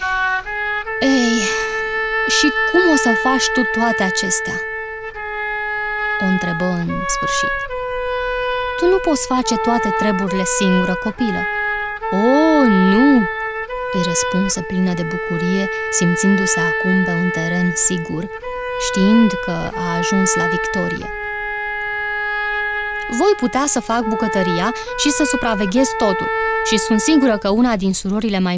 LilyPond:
\new Staff \with { instrumentName = "oboe" } { \time 4/4 \tempo 4 = 70 fis'8 gis'8 a'2.~ | a'2 gis'2 | cis''4 b'2 a'4 | b'4 gis'4 a'2 |
b'4 a'2.~ | a'4. b'4. a'4~ | a'8 gis'2.~ gis'8 | a'4 b'4 a'2 | }